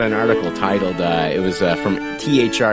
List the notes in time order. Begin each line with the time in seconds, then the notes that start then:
0.00 A3 C#4 E4 A4
0.43 G#3 B3 E5
0.87 A3 C#4 A4
1.32 D4 F#5
1.99 G5
2.19 C#4 E4 A5